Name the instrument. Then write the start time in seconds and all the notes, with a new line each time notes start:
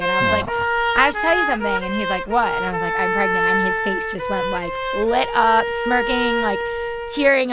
oboe
0.00 C5
0.46 A#4
1.13 G#4
1.60 A#4
1.80 C5
2.29 A#4
2.71 A4
4.17 B4
4.61 C5
5.07 A#4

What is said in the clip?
And I was like, I have to tell you something. And he's like, what? And I was like, I'm pregnant. And his face just went like lit up, smirking, like tearing.